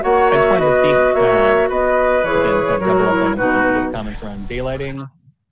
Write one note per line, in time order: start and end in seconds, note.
0.00 0.58 A#3
0.00 2.22 F#4
0.00 0.58 C#5
0.00 0.30 F#5
0.32 0.59 E5
0.58 1.14 B3
0.58 1.14 B4
0.58 1.13 D#5
1.13 1.69 A#3
1.13 1.68 C#5
1.13 1.69 E5
1.68 2.22 B3
1.68 2.80 B4
1.68 2.24 D#5
2.22 2.78 E3
2.22 2.80 G#4
2.22 3.35 C#5
2.80 3.36 F#3
2.80 3.07 F#4
2.80 3.35 A#4
3.07 3.35 E4
3.35 3.95 B2
3.35 3.92 D#4
3.35 3.92 F#4
3.35 3.91 B4